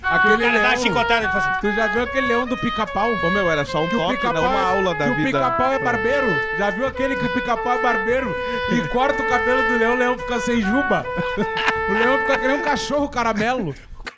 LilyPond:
\new Staff \with { instrumentName = "oboe" } { \time 4/4 \tempo 4 = 147 fis'4 gis'4 ais'4 fis'4 | gis'4 cis''4 dis''4 cis''4~ | cis''4 c''4 cis''8 b'8 a'4 | gis'4 e'4 a'2~ |
a'4 b'4. a'4. | b'2 a'2~ | a'4 b'4 fis'4 b'4 | a'1 | }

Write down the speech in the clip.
Aquele o cara dá uma leão- chicotada e fala assim. Tu já viu aquele leão do pica-pau? Ô, meu, era só um toque, pica-pau não uma é, aula da que vida. o pica-pau é barbeiro? Já viu aquele que o pica-pau é barbeiro e corta o cabelo do leão, o leão fica sem juba? o leão fica que nem um cachorro caramelo.